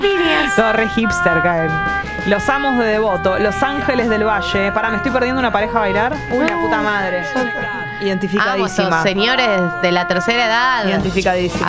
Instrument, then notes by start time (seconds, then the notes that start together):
oboe
0.01 G4
1.02 F4
1.57 G4
2.04 G#4
3.06 G4
4.05 F4
5.58 A#4
6.12 G#4
8.65 F#4
9.16 F4